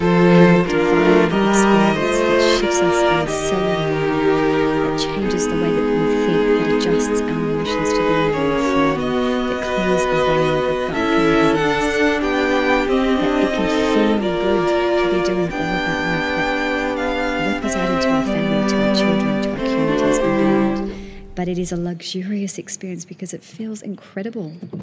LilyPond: <<
  \new Staff \with { instrumentName = "violin" } { \time 4/4 \tempo 4 = 92 c''4 ais'4 dis''2 | d''4 dis''4 ais'2 | gis'2.~ gis'8. b'16~ | b'8. cis''4 dis''2~ dis''16~ |
dis''8. e''4 fis''4 g''4 dis''16~ | dis''4.~ dis''16 d''2 g''16~ | g''2 f''4 e''4 | d''2 c''2 | }
  \new Staff \with { instrumentName = "violin" } { \time 4/4 a'4 f'4 ais'4 c''4 | ais'4 g'2. | dis'2.~ dis'8. gis'16~ | gis'4~ gis'16 fis'4. b'4~ b'16~ |
b'8. a'2 g'4~ g'16~ | g'8. a'4 ais'2 g'16~ | g'1~ | g'2~ g'8 fis'8 g'4 | }
  \new Staff \with { instrumentName = "viola" } { \time 4/4 f'4 d'4 g'4 f'4~ | f'4 dis'2. | b2.~ b8. dis'16~ | dis'8. cis'4 b4 fis'4~ fis'16~ |
fis'8. e'4 d'2 c'16~ | c'16 d'8 dis'4 f'2 d'16~ | d'2. c'4 | b2 c'8 d'8 e'4 | }
  \new Staff \with { instrumentName = "cello" } { \time 4/4 f4 ais8 a8 g4 a4 | ais4 dis2. | gis1~ | gis8. ais4 b2~ b16~ |
b8. cis'4 d'4 b4 c'16~ | c'4.~ c'16 ais2 b16~ | b2. c'4 | g2 a4 g4 | }
>>